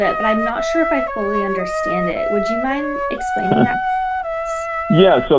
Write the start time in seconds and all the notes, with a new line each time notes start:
0.00 D#5
0.54 E5
1.06 C#5
1.58 D#5
2.14 E5
2.67 C#5
3.17 F#5
4.23 E5